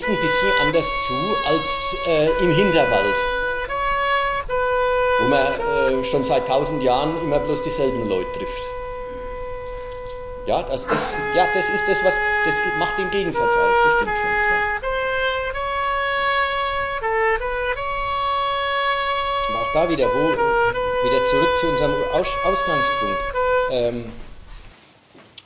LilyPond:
\new Staff \with { instrumentName = "oboe" } { \time 4/4 \tempo 4 = 81 b'4 cis''2 b'4~ | b'4 cis''4 b'4. ais'8 | b'1~ | b'2. gis'4~ |
gis'2 ais'4 gis'4 | c''4 cis''2 a'8 b'8 | cis''2. b'8 ais'8 | b'2 cis''4. b'8 | }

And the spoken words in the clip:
es ein bisschen anders zu als äh, im Hinterwald, wo man äh, schon seit tausend Jahren immer bloß dieselben Leute trifft. Ja, das, das, ja, das ist das, was das macht den Gegensatz aus, das stimmt schon, klar. Aber auch da wieder, wo, wieder zurück zu unserem Aus Ausgangspunkt. Ähm,